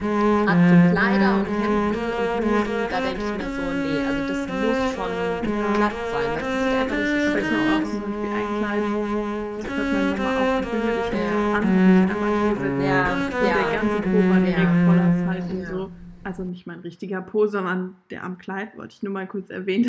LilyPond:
\new Staff \with { instrumentName = "cello" } { \time 4/4 \tempo 4 = 124 gis4 f4 g4 gis4 | ais4 gis8 ais8 c'8 gis8 cis'4~ | cis'4~ cis'16 c'4 ais4 gis8.~ | gis16 ais4 c'4 d'4 dis'8.~ |
dis'16 gis2.~ gis8. | cis'4 c'4 ais4 gis4 | fis4 gis4 cis4 cis'8 b8 | ais8 gis8 fis4 f2 | }